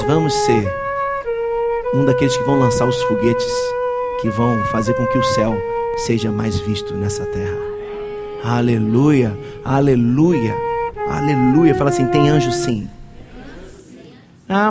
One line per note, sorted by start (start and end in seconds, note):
0.00 0.61 G#4
0.63 1.24 C#5
1.24 1.83 A#4
1.83 4.24 B4
4.24 4.85 C#5
4.85 5.46 C5
5.49 6.09 A#4
6.09 10.30 G#4
10.30 10.91 A#4
10.96 11.52 G#4
11.52 11.83 F#4
11.84 12.75 F4